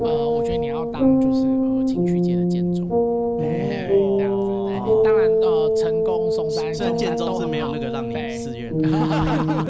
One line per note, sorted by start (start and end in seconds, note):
0.00 0.97 A#3
0.98 1.94 C4
1.94 2.89 F3
2.89 3.86 A#3
3.87 4.84 G3
4.86 6.78 A3
6.78 8.70 A#3
8.70 9.66 D#3